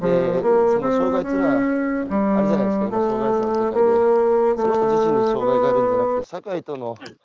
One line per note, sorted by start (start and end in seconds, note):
0.00 0.42 F3
0.42 0.80 A#3
0.80 1.22 C4
1.22 2.05 C#4
2.09 2.90 G3
2.90 3.73 A3
3.73 4.56 A#3
4.56 5.37 A3
5.37 6.21 B3